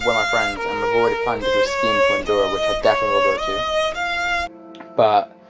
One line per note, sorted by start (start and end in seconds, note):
0.00 0.55 F5
0.55 1.39 A#4
1.40 1.66 C5
1.66 2.22 C#5
2.26 2.82 D#5
2.83 3.38 C#5
3.38 3.94 D#5
3.94 4.47 F5